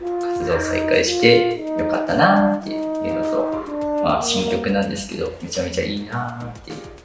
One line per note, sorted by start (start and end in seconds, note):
0.00 0.52 F4
0.55 1.06 D#4
1.06 1.57 F4
1.57 2.08 D#4
2.08 2.60 D4
2.60 3.65 D#4
3.65 4.18 D4
4.19 4.71 A#3